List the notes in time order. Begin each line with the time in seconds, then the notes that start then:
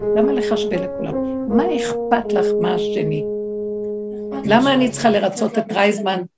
0.00 G#3
0.73 C#4
1.12 C4
1.49 A#3
2.22 G#3
4.44 C#3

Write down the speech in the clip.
למה לחשבן לכולם? מה אכפת לך מה השני? למה אני צריכה לרצות את רייזמן,